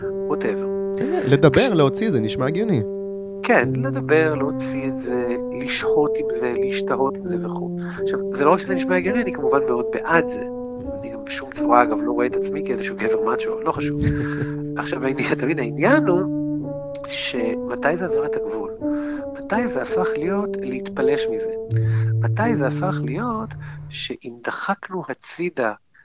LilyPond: \new Staff \with { instrumentName = "tuba" } { \time 4/4 \tempo 4 = 83 g1~ | g4 c4 c'4 b4 | a4 g4 f4 g4 | c'8 b8 a4 b4 cis'4 |
d'4 g4 a4 d4~ | d2 d'4 cis'4 | b4 a4 d'8 cis'8 b8 a8 | g4 a4 a,4 d4 | }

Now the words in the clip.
ווטאבר. לדבר, להוציא, זה נשמע הגיוני. כן, לדבר, להוציא את זה, לשהות עם זה, להשתהות עם זה וכו'. עכשיו, זה לא רק שזה נשמע הגיוני, אני כמובן מאוד בעד זה. אני גם בשום צורה, אגב, לא רואה את עצמי כאיזשהו גבר מאצ'ו, לא חשוב. עכשיו, אתה מבין, העניין הוא שמתי זה עבר את הגבול? מתי זה הפך להיות להתפלש מזה? מתי זה הפך להיות שאם דחקנו הצידה